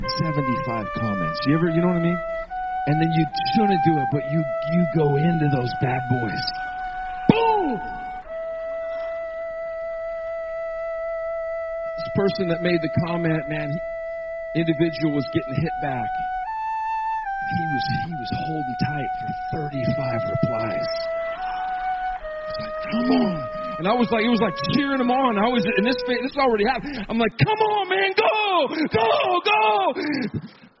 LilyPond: \new Staff \with { instrumentName = "flute" } { \time 4/4 \tempo 4 = 73 c''4 d''4 e''4 fis''4 | g''4 e''4 fis''2~ | fis''2 e''2~ | e''1~ |
e''2. fis''4 | a''4 g''4 fis''2 | e''2 fis''4 dis''4~ | dis''4 cis''2 b'4 | }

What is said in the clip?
75 comments. You ever, you know what I mean? And then you shouldn't do it, but you you go into those bad boys. Boom! This person that made the comment, man, he, individual was getting hit back. And he was he was holding tight for 35 replies like, come on. And I was like, it was like cheering him on. I was in this this already happened. I'm like, come on, man, go, go, go.